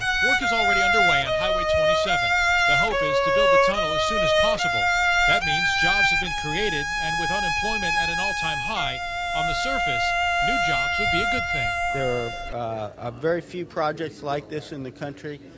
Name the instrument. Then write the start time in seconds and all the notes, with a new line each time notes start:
violin
0.00 F#5
0.41 F5
1.25 D#5
2.06 F5
2.91 C#5
3.73 D#5
4.58 F5
5.40 G5
6.25 G#5
8.75 F5